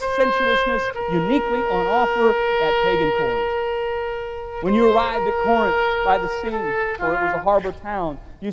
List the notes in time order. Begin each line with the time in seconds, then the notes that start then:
0.00 C5
0.94 A#4
4.66 C5
5.12 A#4
6.51 A4
6.98 F4